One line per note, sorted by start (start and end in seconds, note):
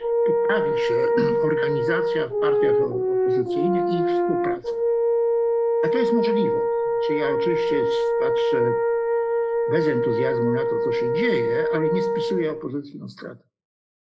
0.00 2.30 A#4
2.30 2.88 G#4
2.90 3.44 F#4
3.44 4.59 F4
4.64 12.70 A#4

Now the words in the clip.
poprawi się organizacja w partiach opozycyjnych i ich współpraca. A to jest możliwe. Znaczy ja oczywiście patrzę bez entuzjazmu na to, co się dzieje, ale nie spisuję opozycji na stratę.